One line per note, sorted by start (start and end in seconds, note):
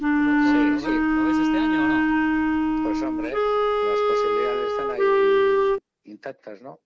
0.00 0.81 D4
0.81 3.28 D#4
3.31 4.95 G#4
4.97 5.78 G4